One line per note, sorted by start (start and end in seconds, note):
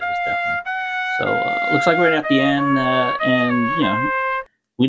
0.00 0.63 F5
0.65 1.25 F#5
1.25 2.20 F5
2.22 2.54 D#5
2.57 3.19 C#5
3.19 3.49 D#5
3.49 3.81 C#5
3.81 4.44 C5